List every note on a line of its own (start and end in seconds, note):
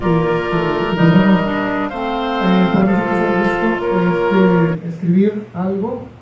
0.00 0.51 A#3
0.00 0.95 F4
0.00 1.89 A#4
0.00 0.94 D5
0.51 0.96 A3
0.95 1.91 G3
0.95 1.42 D#4
0.95 1.88 D#5
1.43 1.90 D4
1.88 2.84 A3
1.88 2.88 C4
1.88 2.85 C5
1.88 3.79 F5
2.84 3.79 F3
2.84 4.75 F4
2.84 3.81 A4
3.79 4.74 A#3
3.79 4.75 A#4
3.79 4.75 C#5